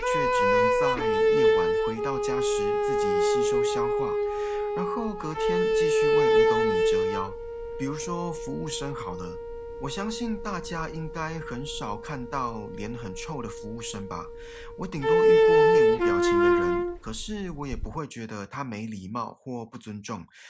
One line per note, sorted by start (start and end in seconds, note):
0.00 0.97 B4
0.98 1.94 A4
1.94 5.33 G#4
5.33 7.27 A4
7.27 15.01 A#4
15.01 15.98 A4
15.99 16.95 F4